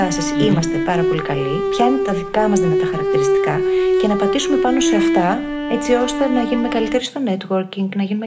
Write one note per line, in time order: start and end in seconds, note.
0.00 0.58 D4
0.61 0.89 E4
0.89 1.17 F#4
1.17 2.33 G4
2.35 2.93 F#4
2.93 3.51 G4
3.51 4.09 F#4
4.09 4.38 G4
4.39 4.67 F#4
4.67 5.25 E4
5.26 7.01 D4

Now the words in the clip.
είμαστε πάρα πολύ καλοί, ποια είναι τα δικά μας δυνατά χαρακτηριστικά και να πατήσουμε πάνω σε αυτά έτσι ώστε να γίνουμε καλύτεροι στο networking, να γίνουμε